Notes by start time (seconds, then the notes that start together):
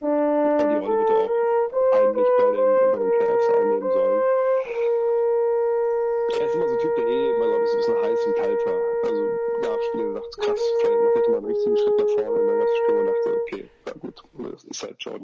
0.01 D4
0.85 A4
1.27 A#4
1.72 C5
2.14 B4
2.54 C5
2.97 A#4
3.81 C5
4.66 A#4
10.38 G#4
10.57 A#4
11.43 G#4
12.25 A#4